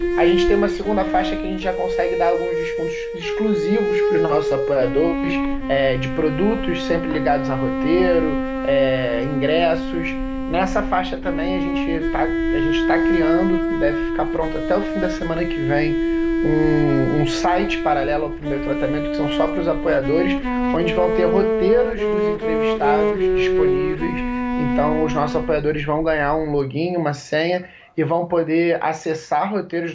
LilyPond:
\new Staff \with { instrumentName = "viola" } { \time 4/4 \tempo 4 = 75 f'4 dis'4 ais'2 | gis'2 cis'4 c'4~ | c'1~ | c'2 cis'4 e'4~ |
e'2 dis'4 e'4~ | e'2. d'4~ | d'4 cis'8 b8 a4. gis8 | a8 gis8 fis4 b2 | }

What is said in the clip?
A gente tem uma segunda faixa que a gente já consegue dar alguns descontos exclusivos para os nossos apoiadores, é, de produtos sempre ligados a roteiro, é, ingressos. Nessa faixa também a gente está tá criando, deve ficar pronto até o fim da semana que vem, um, um site paralelo ao primeiro tratamento, que são só para os apoiadores, onde vão ter roteiros dos entrevistados disponíveis. Então, os nossos apoiadores vão ganhar um login, uma senha e vão poder acessar roteiros